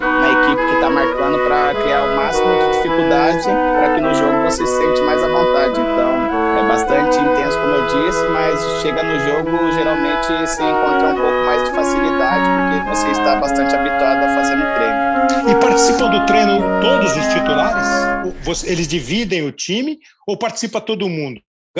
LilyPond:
<<
  \new Staff \with { instrumentName = "flute" } { \time 4/4 \tempo 4 = 105 b'4. cis''8 dis''4 e''4 | fis''4 gis''4 fis''4 e''4 | dis''2 e''4 fis''4~ | fis''4 e''2.~ |
e''8 gis''2 fis''4 gis''8~ | gis''4. ais''8 gis''4 fis''8 f''8~ | f''4. dis''8 f''4 fis''4 | f''4 dis''2 cis''4 | }
  \new Staff \with { instrumentName = "oboe" } { \time 4/4 fis'4 gis'8 ais'8 b'2~ | b'2~ b'8 a'8 g'8 a'8 | b'2. cis''4 | b'2.~ b'8 gis'8~ |
gis'8 b'2 ais'4 dis''8~ | dis''8 cis''2 c''4 gis'8~ | gis'2. ais'4 | f'4 ais'4 gis'8 fis'8 f'4 | }
  \new Staff \with { instrumentName = "clarinet" } { \time 4/4 dis'4 e'4 fis'4 gis'4 | fis'4 e'4 dis'4 e'4 | fis'2 e'2 | dis'4 gis'2.~ |
gis'8 e'2 fis'4.~ | fis'8 f'4 cis'4 dis'4 cis'8~ | cis'1~ | cis'2 c'4 gis4 | }
  \new Staff \with { instrumentName = "bassoon" } { \time 4/4 b2. gis4 | dis4 e4 b4 c'4 | b2 gis4 a4 | b4 e2.~ |
e4. e'4 dis'8 cis'8 b8~ | b8 cis'4 fis4 gis4 cis8~ | cis4. cis'4 c'8 ais4 | gis4 fis4 gis4 cis4 | }
>>